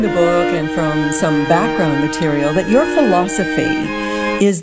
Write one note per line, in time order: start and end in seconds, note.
0.00 0.61 D4
0.00 0.59 F4
0.00 3.84 A#4
0.00 0.62 F5
0.61 1.19 D#4
0.61 2.68 D#4
0.61 2.37 G5
1.19 1.78 D#3
1.79 2.67 D#4
2.37 3.25 G#5
2.67 3.25 D4
2.67 3.27 F4
3.25 3.83 D#4
3.25 4.41 D#4
3.25 3.84 G5
3.84 4.41 G#3
3.84 4.41 C5
3.84 4.41 G#5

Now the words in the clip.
the book and from some background material that your philosophy is